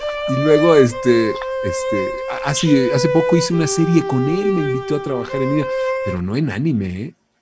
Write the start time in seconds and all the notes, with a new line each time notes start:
0.00 D5
0.90 C5
2.64 B4
3.51 G4
5.28 C5